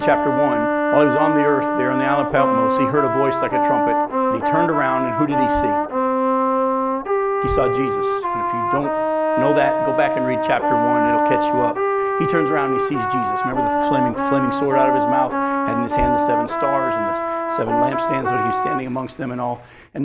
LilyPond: \new Staff \with { instrumentName = "trombone" } { \time 4/4 \tempo 4 = 102 d'1 | c'4 e'4 d'4 c'8 d'8 | e'4 d'4 c'2 | g'2 f'4 dis'4~ |
dis'2 d'2 | g'2 fis'4 d'4 | cis'4 d'4 cis'4 d'4 | e'2 d'8 e'8 fis'4 | }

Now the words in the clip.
chapter 1, while he was on the earth there on the island of Patmos, he heard a voice like a trumpet, and he turned around, and who did he see? He saw Jesus. And if you don't know that, go back and read chapter 1, it'll catch you up. He turns around and he sees Jesus. Remember the flaming, flaming sword out of his mouth, had in his hand the seven stars and the seven lampstands, but he was standing amongst them and all. And